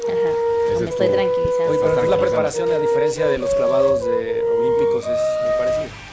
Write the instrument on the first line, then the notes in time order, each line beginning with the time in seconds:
horn
0.00 A#4
0.87 B4
2.53 A#4
3.16 B4
3.39 C#5
4.00 B4
4.24 A#4
5.02 D#5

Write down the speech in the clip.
ajá, Ese o me es estoy tu- tranquilizando. Oye, pero entonces la preparación, a diferencia de los clavados de olímpicos, es muy parecida.